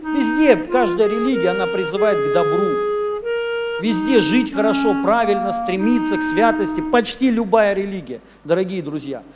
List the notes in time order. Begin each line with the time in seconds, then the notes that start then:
0.00 D#4
0.67 F4
0.99 G#4
1.31 A#4
1.94 G#4
3.21 A#4
3.84 D#4
4.49 C#4
5.12 A#3
5.75 D#4